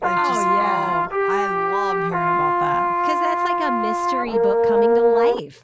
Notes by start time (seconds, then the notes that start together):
0.02 F4
1.11 G4
2.12 F4
4.29 A#3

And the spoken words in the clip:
Like, Oh, just, yeah. oh, I love hearing about that. Because that's like a mystery book coming to life.